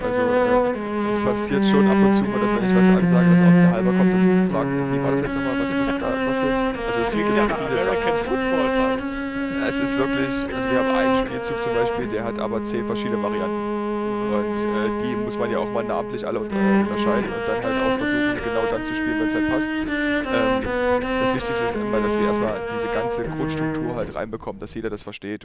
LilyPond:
\new Staff \with { instrumentName = "cello" } { \time 4/4 \tempo 4 = 80 b4 gis4 g4 gis8 fis8 | f4 fis4 cis4 cis'4 | c'4 ais8 gis8 ais4 c'4 | cis'2 c'4 ais4 |
gis1~ | gis2 g8 gis8 ais8 c'8 | d'8 ais8 dis'4. d'8 c'8 b8 | c'8 ais8 gis4 ais4 dis4 | }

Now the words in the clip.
Also äh, es passiert schon ab und zu mal, dass wenn ich was ansage, dass irgendein Halber kommt und fragt, äh, wie war das jetzt nochmal, was muss da passieren? Also es Klingt gibt ja nach viele American Sachen. Football fast. Äh, es ist wirklich, also wir haben einen Spielzug zum Beispiel, der hat aber zehn verschiedene Varianten. Mhm. Und äh, die muss man ja auch mal namentlich alle äh, unterscheiden und dann halt ja. auch versuchen, genau dann zu spielen, wenn es halt passt. Ähm, das Wichtigste ist immer, dass wir erstmal diese ganze Grundstruktur halt reinbekommen, dass jeder das versteht.